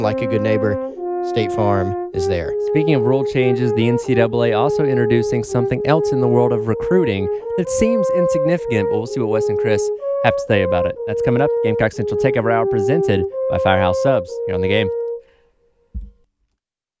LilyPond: \new Staff \with { instrumentName = "horn" } { \time 4/4 \tempo 4 = 126 c'2 f'2~ | f'8 g'8 gis'2 g'8 gis'8 | ais'8 g'8 gis'2~ gis'8 g'8 | gis'2 ais'4 gis'8 ais'8 |
c''2 ais'4 gis'4~ | gis'4 cis''4 c''4 ais'4~ | ais'4 gis'4 g'2 | c''2 ais'2 | }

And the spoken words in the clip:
Like a good neighbor, State Farm is there. Speaking of rule changes, the NCAA also introducing something else in the world of recruiting that seems insignificant, but we'll see what Wes and Chris have to say about it. That's coming up. Gamecock Central Takeover Hour presented by Firehouse Subs here on the game.